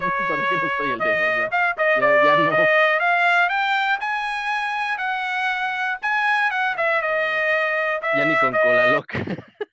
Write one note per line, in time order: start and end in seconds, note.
0.00 0.99 C#5
0.99 1.49 D#5
1.51 1.76 F5
1.77 2.00 D#5
2.00 2.50 D5
2.50 2.99 D#5
2.99 3.49 F5
3.49 3.99 G5
4.00 4.97 G#5
4.97 5.97 F#5
6.02 6.50 G#5
6.50 6.75 F#5
6.77 7.01 E5
7.01 8.01 D#5
8.02 8.52 E5
8.52 8.98 D#5